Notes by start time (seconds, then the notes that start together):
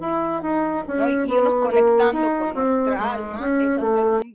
0.00 E4
0.42 D#4
0.87 C#4
1.28 B3
1.70 A#3
2.12 D#4
2.54 C4
2.98 G#3
3.38 C#4
3.80 A3